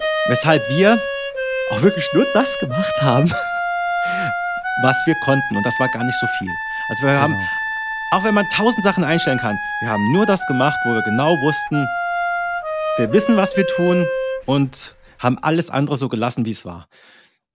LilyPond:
\new Staff \with { instrumentName = "clarinet" } { \time 4/4 \tempo 4 = 133 dis''4 cis''2 c''4 | cis''2 dis''4~ dis''16 f''8.~ | f''2~ f''16 fis''4 gis''8.~ | gis''16 a''4 fis''4 a''4.~ a''16~ |
a''1 | fis''4 gis''4 ais''8 gis''8 fis''4~ | fis''4 gis''4 f''2 | dis''4 cis''4 c''2 | }